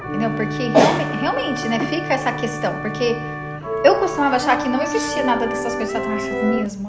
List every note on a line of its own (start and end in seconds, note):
0.00 3.63 D3
0.00 3.61 F#4
0.00 5.15 A4
0.00 3.61 D5
3.61 4.39 A3
3.61 4.37 E4
3.61 4.37 C#5
4.37 5.13 D4
4.37 5.92 D4
4.37 5.88 D5
5.13 5.89 B3
5.13 6.66 G4
5.88 6.66 C4
5.88 6.28 C4
5.88 6.64 E5
6.28 6.66 B3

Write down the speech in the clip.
Entendeu? Porque realmente, realmente, né, fica essa questão. Porque eu costumava achar que não existia nada dessas coisas de satan- ah, satanismo.